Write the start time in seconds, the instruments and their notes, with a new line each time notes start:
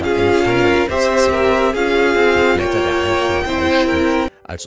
0.00 cello C#4, viola F4, violin G#4 F5
0.45 violin A#4
0.88 cello C4, viola G4, violin C5 E5
1.31 violin A#4
1.72 cello C#4, viola F4, violin G#4 F5
2.15 cello C4
2.58 cello A#3, violin C#5 G5
3.44 cello C4, viola E4, violin C5
3.86 violin A#4